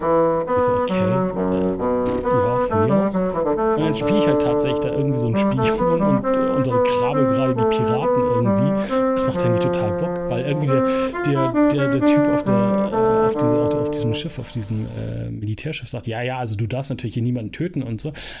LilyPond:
\new Staff \with { instrumentName = "bassoon" } { \time 4/4 \tempo 4 = 135 e4 b4 fis4 fis,4 | b,4 b4 a8 g8 fis8 e16 d16 | a8 a,8 d2. | g8 a8 b8 g8 c'4 b4 |
c'4 a4 b4 g4 | c'4 f2. | c'4 f'8 e'8 d'8 cis'8 d'4 | g4 a4 d2 | }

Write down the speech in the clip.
Ich so, okay, äh, ja, von mir aus. Und dann spiele ich halt tatsächlich da irgendwie so einen Spion und untergrabe gerade die Piraten irgendwie. Das macht irgendwie total Bock, weil irgendwie der, der, der, der Typ auf, der, äh, auf, diese, auf, auf diesem Schiff, auf diesem äh, Militärschiff sagt, ja, ja, also du darfst natürlich hier niemanden töten und so.